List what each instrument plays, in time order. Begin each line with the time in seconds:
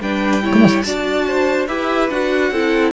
0.00 cello G3, viola D4, violin B4 G5
0.42 viola E4, violin C#5
0.82 cello D4, viola F#4, violin D5 A5
1.27 violin C5
1.67 cello E4, viola G4, violin B4 E5
2.09 cello D4, viola F#4, violin F#5
2.51 cello C4, viola E4, violin A4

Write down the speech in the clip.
Comment ça se fait?